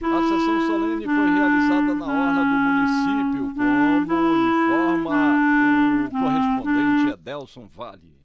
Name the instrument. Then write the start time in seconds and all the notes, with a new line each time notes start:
clarinet
0.01 E4
1.04 D4
2.03 C#4
3.55 D4
4.06 E4
5.07 D4
6.11 C4
6.62 D4